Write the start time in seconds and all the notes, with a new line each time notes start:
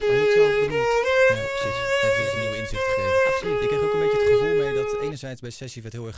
0.00 G#4
0.69 A#4
1.04 C5
1.34 C#5
2.74 C5
3.43 G#4